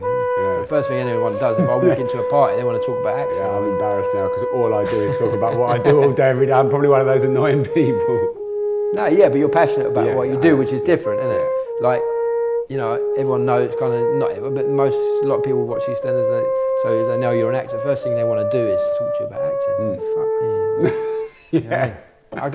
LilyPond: \new Staff \with { instrumentName = "horn" } { \time 4/4 \tempo 4 = 90 b'4 cis''8 b'8 cis''4 b'4~ | b'1~ | b'4. gis'2 ais'8~ | ais'8 gis'2.~ gis'8~ |
gis'8 c''4 ais'4. gis'4~ | gis'8 ais'4 gis'2 cis''8 | c''2~ c''8 cis''8 d''4~ | d''4 cis''4 a'2 | }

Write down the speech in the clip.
You know what I mean? Yeah. But the first thing anyone does, if I walk into a party, they want to talk about acting. Yeah, I I'm embarrassed now because all I do is talk about what I do all day, every day. I'm probably one of those annoying people. No, yeah, but you're passionate about Yeah, what you do, am, which is yeah, different, isn't it? yeah. Like, you know, everyone knows, kind of, not ever, but most, a lot of people watch EastEnders, they- so they know you're an actor. The first thing they want to do is talk to you about acting. Mm. Fuck me. You know I mean?